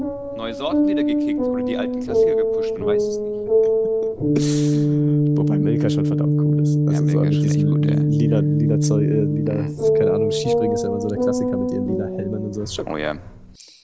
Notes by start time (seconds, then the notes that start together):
0.00 C#4
0.69 D4
1.37 B3
2.10 A3
2.80 G#3
3.47 A3
4.20 D3
9.79 A3
10.44 A#3
11.16 B3
11.86 F#3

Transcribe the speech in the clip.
neue Sorten wieder gekickt oder die alten Klassiker gepusht, man weiß es nicht. Wobei Milka schon verdammt cool ist. Also ja, so mit diesem gut, lila, lila Zeug, äh, lila, mhm. keine Ahnung, Skispringen ist ja immer so der Klassiker mit ihren lila Helmen und so. Ist schon oh ja.